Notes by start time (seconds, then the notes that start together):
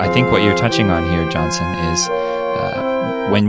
0.00 F3 C4 G#4 F5
0.66 E3 G4 C5 G5
1.35 F3 F4 G#5
2.01 A#3 C#5 G5
2.72 C4 E4 C5
3.06 A#4